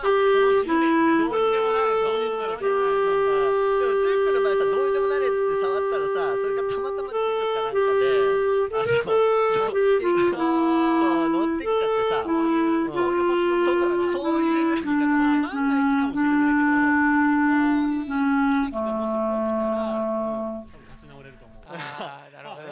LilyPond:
\new Staff \with { instrumentName = "clarinet" } { \time 4/4 \tempo 4 = 93 g'4 e'4 a'2 | g'1~ | g'2. a'4 | g'4. a'16 ais'16 a'4 g'8 f'8 |
e'2 a'4 e'4 | f'2 e'4 d'4 | cis'4 d'2. | cis'4 a2. | }